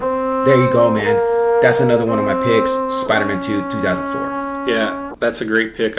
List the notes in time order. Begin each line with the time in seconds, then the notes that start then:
0.00 C4
1.03 A#3
2.06 C4
3.12 C#4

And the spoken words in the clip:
there you go, man. That's another one of my picks. Spider-Man 2, 2004. yeah, that's a great pick.